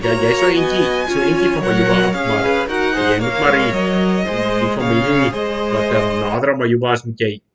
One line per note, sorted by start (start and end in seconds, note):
0.00 0.53 A#3
0.00 1.06 F#4
0.00 0.54 C#5
0.00 0.55 A#5
0.53 1.06 B3
0.53 1.07 D#5
0.53 1.61 G#5
1.06 1.60 C#4
1.06 1.59 F4
1.06 2.41 C#5
1.60 2.13 F#3
1.60 2.14 A#4
1.60 2.13 F#5
2.13 2.66 C#4
2.13 2.67 G#4
2.13 2.66 F5
2.42 2.67 B4
2.66 3.19 D#4
2.66 2.93 F#4
2.66 2.94 A#4
2.66 3.20 F#5
2.93 3.19 G#4
2.93 3.18 C5
3.18 3.45 A#3
3.18 4.25 A#4
3.18 4.24 C#5
3.18 3.72 F5
3.47 3.71 G#3
3.71 4.24 F#3
3.71 4.79 D#5
4.24 4.79 G#3
4.24 6.36 G#4
4.24 4.77 C5
4.79 5.32 C#3
4.79 5.31 C#5
4.79 5.33 F5
5.31 6.36 G#3
5.31 6.36 C5
5.31 6.36 D#5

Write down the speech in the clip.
Ja, jy so eentjie, so eentjie van Majuba af, maar jy moet maar die die familie wat um, nader aan Majuba is, moet jy